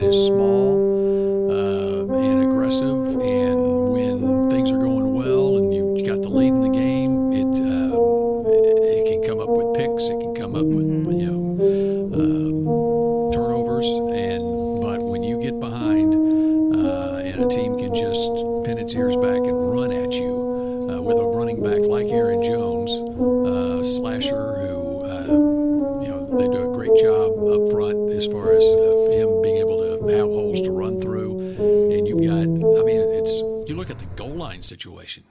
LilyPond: \new Staff \with { instrumentName = "tuba" } { \time 4/4 \tempo 4 = 57 g2 c'4 b4 | c'4 g4 c'4. ais8 | a4 ais4 dis8 f8 g8 dis8 | ais2. dis'4 |
cis'8 b8 ais4 b2 | ais8 gis8 ais4 b4 cis'4 | d'8 cis'8 b8 a8 gis4 a4~ | a8 gis8 fis4 gis8 e8 a4 | }